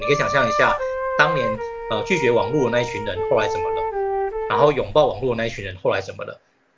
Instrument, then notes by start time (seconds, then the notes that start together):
flute
0.00 D5
0.78 C5
1.56 A#4
3.14 A4
3.91 G4
4.31 A4
4.50 A#4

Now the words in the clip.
你可以想象一下，当年呃拒绝网络的那一群人后来怎么了？然后拥抱网络的那一群人后来怎么了？